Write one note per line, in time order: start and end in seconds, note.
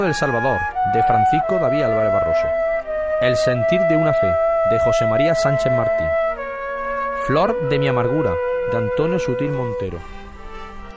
0.00 0.71 G#5
0.73 1.41 F#5
1.41 2.83 E5
2.84 3.54 D#5
3.54 6.36 E5
6.36 7.42 C#5
7.43 9.90 B4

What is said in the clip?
del Salvador, de Francisco David Álvarez Barroso. El sentir de una fe, de José María Sánchez Martín. Flor de mi amargura, de Antonio Sutil Montero.